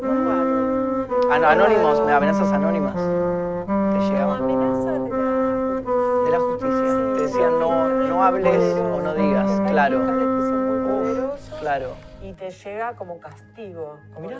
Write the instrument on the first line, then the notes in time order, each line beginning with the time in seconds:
bassoon
0.00 C4
1.07 B3
1.48 A3
2.19 G3
2.92 F3
3.66 G3
4.37 C3
5.09 C4
5.84 B3
6.60 C4
7.30 B3
7.67 C4
8.41 F3
9.15 G3
9.86 C4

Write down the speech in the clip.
Fue raro. Mm. An- anónimos, raro. me amenazas anónimas. Te No, llegaban. amenazas de la justicia. de la justicia. Sí, te de decían no, no hables o no digas. acá hay Claro. fiscales que son muy Uf, poderosos. claro. Y te llega como castigo, como Mirá.